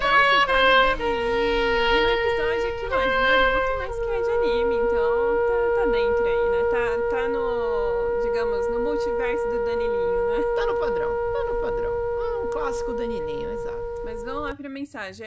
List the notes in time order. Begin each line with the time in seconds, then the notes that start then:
0.00 C#5
0.47 C5
0.99 A#4
2.90 C5
3.87 A#4